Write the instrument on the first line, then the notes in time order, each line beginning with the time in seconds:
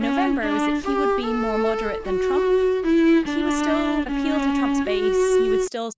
viola
0.00 C#4
0.41 D4
0.84 G4
1.23 A4
2.05 F#4
2.83 E4
3.24 D4
4.07 C#4
4.85 F#4